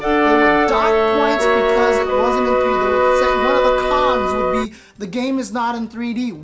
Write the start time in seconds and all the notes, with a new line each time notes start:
0.00 D4 A4 D5 F#5
0.67 A3 C#5 E5
1.37 A#3 F#4
2.04 B3 B4 D#5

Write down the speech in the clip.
They would dock points because it wasn't in 3D. They would say one of the cons would be the game is not in 3D.